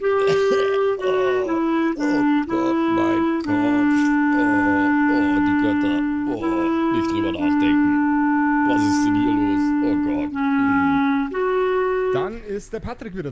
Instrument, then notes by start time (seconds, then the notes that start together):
clarinet
0.00 G4
0.98 F#4
1.45 E4
1.96 D4
2.46 E4
3.43 D4
6.38 E4
7.36 D4
10.31 C#4
11.30 F#4